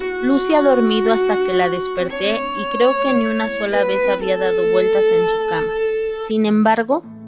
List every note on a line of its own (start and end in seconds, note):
0.00 2.09 F#4
2.10 3.67 C#5
3.71 4.20 B4
4.20 6.31 A4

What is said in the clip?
Lucy ha dormido hasta que la desperté y creo que ni una sola vez había dado vueltas en su cama. Sin embargo,